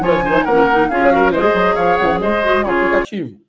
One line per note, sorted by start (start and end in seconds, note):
0.00 0.43 F3
0.00 0.24 F4
0.00 0.24 C#5
0.00 0.44 G#5
0.24 0.48 D#4
0.24 0.44 C5
0.44 0.89 A#3
0.44 0.71 C#4
0.44 0.87 A#4
0.44 0.88 F#5
0.71 0.91 D#4
0.88 1.33 C#4
0.88 1.09 F4
0.88 1.12 G#4
0.88 1.31 F5
1.09 1.31 F#4
1.09 1.32 A#4
1.32 1.53 G#3
1.32 2.42 G#4
1.32 1.75 C5
1.32 1.75 D#5
1.53 1.75 F#3
1.75 1.98 F3
1.75 2.18 C#5
1.75 1.97 F5
1.97 2.19 C#3
1.97 2.18 F#5
2.21 2.64 G#3
2.21 2.65 C5
2.21 2.63 D#5
2.42 2.64 F#4
2.63 3.05 C#3
2.63 3.05 F4
2.63 3.05 G#4
2.63 3.05 C#5